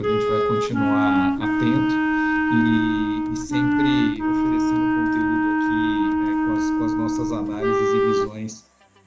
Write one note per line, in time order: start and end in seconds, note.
0.00 0.69 G#4
0.70 1.37 C#4
1.37 3.44 D#4
3.48 4.16 D4
4.16 7.59 D#4
7.59 8.28 G4